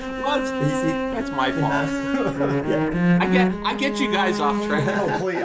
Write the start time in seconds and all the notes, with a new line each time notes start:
0.00 C4
1.19 C#4
2.35 C#3
2.63 D#3
2.93 F3
3.21 F#3
3.50 G#3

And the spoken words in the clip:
What? he's, he, That's my fault. yeah. I get I get you guys off track. Oh please!